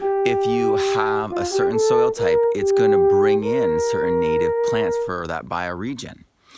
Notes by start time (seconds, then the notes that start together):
0.00 G4
1.30 F4
1.50 G4
1.72 A4
2.17 A#4
2.56 G4
3.41 A#4